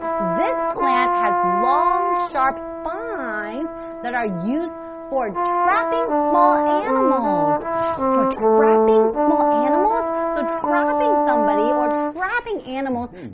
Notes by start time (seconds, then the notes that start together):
0.00 E4
0.78 F4
2.30 E4
5.34 F4
5.71 E4
6.08 D4
6.85 C4
7.22 D4
7.60 E4
7.97 C4
8.38 A3
9.13 D4
9.88 E4
10.63 D4